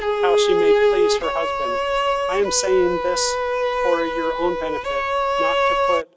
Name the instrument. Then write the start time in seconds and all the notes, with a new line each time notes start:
violin
0.00 G#4
1.22 C#5
2.44 B4
4.84 C#5